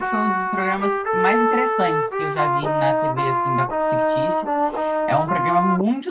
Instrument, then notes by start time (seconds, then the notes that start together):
trombone
0.00 F#4
0.79 G4
1.05 A4
2.11 G4
2.36 F4
2.64 D#4
3.16 F4
3.70 D#4
4.45 D4
4.75 D#4
5.27 F4